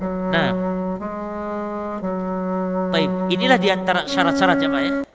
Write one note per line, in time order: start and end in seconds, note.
0.00 0.99 F#3
0.99 2.01 G#3
2.01 4.04 F#3
4.05 5.04 C#4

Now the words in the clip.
Nah, Taib. Inilah di antara syarat-syarat jemaah ya.